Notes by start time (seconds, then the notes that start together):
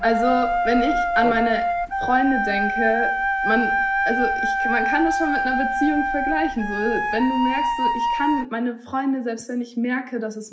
0.00 F5
1.89 G5
6.56 G#5
7.17 A#5